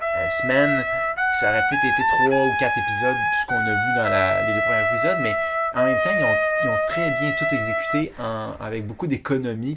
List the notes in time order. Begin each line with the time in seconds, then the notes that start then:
0.00 E5
1.16 F#5
1.72 G#5
1.99 A5
2.30 G#5
3.48 F#5
4.04 E5
5.75 D#5
6.89 E5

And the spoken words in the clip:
euh, semaines, ça aurait peut-être été 3 ou 4 épisodes, tout ce qu'on a vu dans la- les deux premiers épisodes, mais en même temps, ils ont, ils ont très bien tout exécuté en- avec beaucoup d'économie.